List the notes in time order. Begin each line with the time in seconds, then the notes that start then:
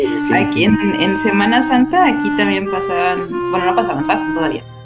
0.00 D4
0.62 D#4
1.94 D4
2.62 G4
3.29 F4
3.94 D#4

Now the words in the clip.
sí. Aquí En, en, Semana Santa, aquí también pasaban, bueno, no pasaban, pasan todavía.